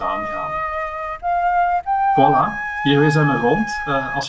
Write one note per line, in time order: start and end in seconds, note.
0.00 1.18 D#5
1.21 1.82 F5
1.85 2.42 G5
2.42 4.23 G#5